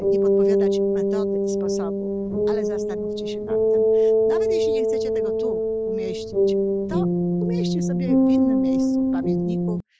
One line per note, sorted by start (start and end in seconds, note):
0.00 2.31 G3
2.31 3.47 G#3
3.47 6.32 A3
6.32 6.90 G3
6.91 8.07 F3
8.07 9.22 C4
9.22 9.80 F3